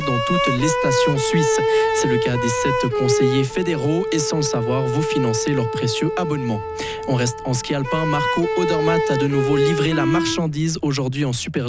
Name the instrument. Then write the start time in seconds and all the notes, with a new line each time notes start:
violin
0.00 C#5
0.59 B4
1.15 A4
2.33 B4
2.90 G#4
3.47 A4
7.84 B4
8.42 A4
9.29 G#4
9.89 E4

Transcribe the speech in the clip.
dans toutes les stations suisses. C'est le cas des sept conseillers fédéraux et sans le savoir, vous financez leur précieux abonnement. On reste en ski alpin. Marco Odermatt a de nouveau livré la marchandise aujourd'hui en Super